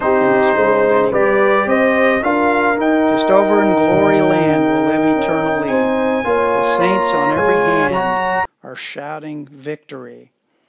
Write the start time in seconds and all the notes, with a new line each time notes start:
0.00 C4 D#4 G4 C5
0.55 G#3 C5
1.11 G3 G4 B4 D5
1.66 C4 C5 D#5
2.21 D4 F4 A#4 F5
2.76 D#4 G5
3.91 D#3
4.46 D#4
5.15 C#4
5.66 C4 C5 G#5
6.24 A#3 F4 C#5
6.79 A#5
7.35 G#3 G#5
7.88 F#3 F#4 A#5